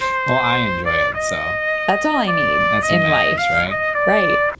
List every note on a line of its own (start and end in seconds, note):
0.00 0.85 C5
0.85 1.13 D5
1.13 2.26 D#5
2.26 2.82 D5
2.82 3.37 D#5
3.37 3.65 F5
3.70 3.94 D#5
3.94 4.51 D5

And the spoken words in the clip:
well, I enjoy it, so That's all I need that's in matters, life. right? Right.